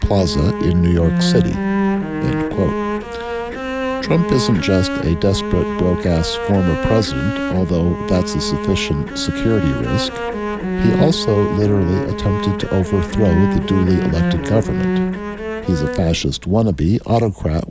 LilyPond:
\new Staff \with { instrumentName = "cello" } { \time 4/4 \tempo 4 = 119 gis2 f4 g4 | dis4 gis4 ais4 c'4 | gis4 cis'4 gis2 | ais4 c'4 cis'4 gis4~ |
gis2 cis'4. c'8 | ais8 gis8 fis4 gis4 cis4 | gis4 ais8 gis8 g4 gis8 fis8 | f8 cis8 fis4 gis8 a8 b4 | }